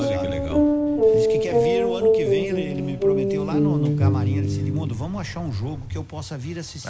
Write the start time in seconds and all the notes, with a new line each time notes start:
0.00 C#4
0.52 D4
0.98 A3
1.51 A#3
2.00 A3
2.25 G3
2.50 F#3
3.00 G3
3.50 D3
3.99 G2